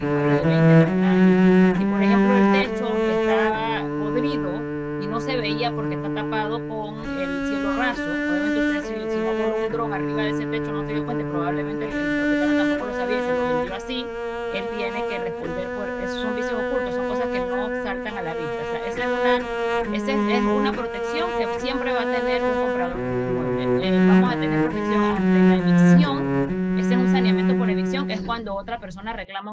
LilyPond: \new Staff \with { instrumentName = "cello" } { \time 4/4 \tempo 4 = 68 d8 e8 fis4 g4 a4 | d1 | cis'4 d'4 a4 d4~ | d4. d'4 b4 ais8~ |
ais4. b2~ b8~ | b8 ais4 b8 ais8 gis4 ais8~ | ais8 b4. b,4 fis8 dis8 | gis8 fis8 f8 cis8 fis2 | }